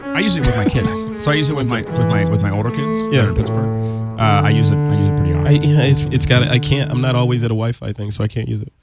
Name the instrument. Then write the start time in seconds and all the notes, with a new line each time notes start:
double bass
0.00 C#4
0.38 B3
0.74 A3
1.11 G#3
1.90 E3
2.67 A3
3.44 A2
4.22 D3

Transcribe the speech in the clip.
I use it with my kids. so I use it with my with my with my older kids that are in Pittsburgh. Uh, I use it. I use it pretty often. I, yeah, it's it's got. I can't. I'm not always at a Wi-Fi thing, so I can't use it.